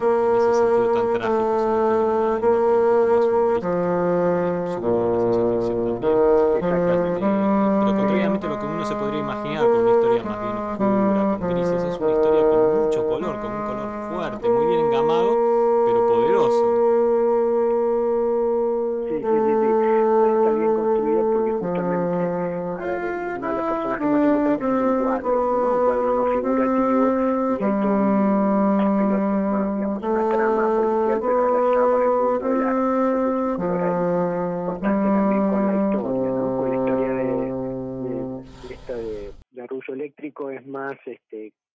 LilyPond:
\new Staff \with { instrumentName = "bassoon" } { \time 4/4 \tempo 4 = 50 ais4 a4 ais4 f4 | ais,4 dis8 f8 g4 gis4 | ais8 gis8 g8 f8 dis4 gis4 | ais1 |
a2 f4 f'8 e'8 | d'8 c'8 b4 c'4 g4~ | g4 a4 b4 c'4 | f4 g4 c2 | }